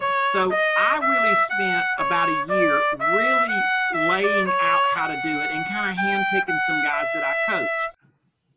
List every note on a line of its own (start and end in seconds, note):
0.00 0.48 C#5
0.50 0.99 D#5
1.00 1.49 E5
1.49 1.97 F#5
1.97 2.47 C#5
2.48 2.98 D5
2.99 3.48 E5
3.48 3.93 F#5
3.93 4.18 E5
4.22 4.46 D5
4.46 4.95 C#5
4.95 5.94 F#5
5.96 6.46 G5
6.47 6.92 F#5
6.92 7.91 E5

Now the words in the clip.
So I really spent about a year really laying out how to do it and kind of handpicking some guys that I coached,